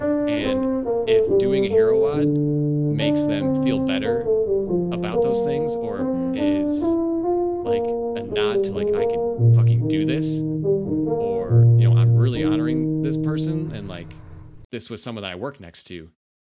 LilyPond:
\new Staff \with { instrumentName = "tuba" } { \time 4/4 \tempo 4 = 141 d'4 c'4 ais8 a8 g4 | a4 d2 d'4 | c'4. ais8 a8 g8 f4 | ais2 c'4 d'4 |
e'4 f'4 ais4. gis8 | g8 gis8 ais4 ais,4 dis4~ | dis4 g8 dis8 ais4 ais,4~ | ais,4 dis2. | }